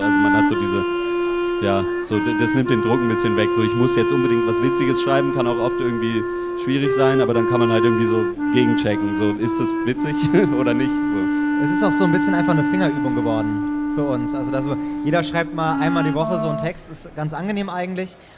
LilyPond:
\new Staff \with { instrumentName = "clarinet" } { \time 4/4 \tempo 4 = 115 d'4 f'2. | dis'4 f'2.~ | f'1~ | f'4 g'4 f'2 |
d'4 dis'4 e'4 d'4~ | d'1~ | d'1~ | d'2 cis'4 a4 | }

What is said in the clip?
Also man hat so diese, ja, so das nimmt den Druck ein bisschen weg. So ich muss jetzt unbedingt was Witziges schreiben, kann auch oft irgendwie schwierig sein, aber dann kann man halt irgendwie so gegenchecken. So, ist das witzig oder nicht? So. Es ist auch so ein bisschen einfach eine Fingerübung geworden für uns. Also dass jeder schreibt mal einmal die Woche so einen Text, ist ganz angenehm eigentlich.